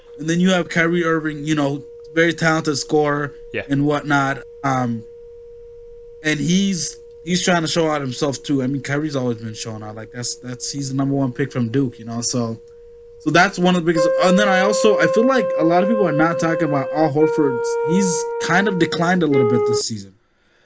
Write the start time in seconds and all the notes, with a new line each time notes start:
0.00 A#4
13.94 C5
17.15 A#4
19.28 G#4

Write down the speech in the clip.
And then you have Kyrie Irving, you know, very talented scorer Yeah. and whatnot. Um, and he's he's trying to show out himself too. I mean, Kyrie's always been showing out. Like that's that's he's the number one pick from Duke, you know. So so that's one of the biggest. And then I also I feel like a lot of people are not talking about Al Horford. He's kind of declined a little bit this season.